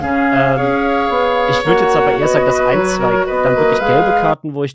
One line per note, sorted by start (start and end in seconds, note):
0.00 0.56 C#3
0.00 0.55 C#4
0.00 0.56 G#4
0.00 1.62 F5
0.55 1.09 C#4
0.55 1.63 G#4
0.55 2.45 C#5
1.09 1.63 B3
1.64 2.18 A#3
1.64 3.81 F#4
1.64 2.18 F#5
2.19 2.73 B3
2.19 2.71 D#5
2.46 2.99 B4
2.71 3.27 F#3
2.71 3.25 C#5
2.99 3.25 A#4
3.25 3.55 B3
3.25 4.34 B4
3.25 3.80 D#5
3.55 3.79 A#3
3.79 4.33 G#3
3.79 4.34 G#4
3.79 4.34 F5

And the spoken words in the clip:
Ähm, ich würde jetzt aber eher sagen, dass ein, zwei dann wirklich gelbe Karten, wo ich